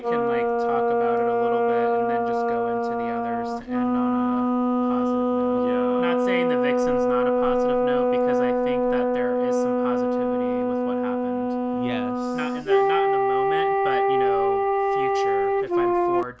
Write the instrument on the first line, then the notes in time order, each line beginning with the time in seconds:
saxophone
0.00 A#3
3.64 B3
12.64 G4
15.65 F4